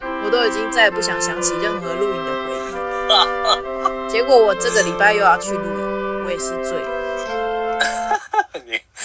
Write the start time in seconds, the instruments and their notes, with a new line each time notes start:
0.00 bassoon C4, clarinet E4, oboe G4, flute C5
0.90 bassoon F3, clarinet F4, oboe A4
1.35 oboe B4, flute D5
1.79 bassoon C4, clarinet G4, oboe C5, flute E5
2.70 bassoon B3, oboe D5, flute F5
3.62 bassoon C4, oboe C5, flute E5
4.53 bassoon F3, clarinet A4, flute D5
5.43 bassoon G3, clarinet G4, oboe B4
6.35 bassoon C4, oboe C5, flute E5
6.84 bassoon B3
7.25 bassoon A3, clarinet A4, flute F5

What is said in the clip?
我都已经再也不想想起任何露营的回忆了。结果我这个礼拜又要去露营，我也是醉。你